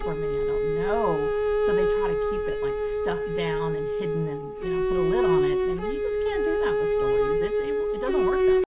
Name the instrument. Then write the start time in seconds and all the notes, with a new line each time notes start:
viola
0.00 G#4
4.62 F#4
5.78 G#4
8.07 F#4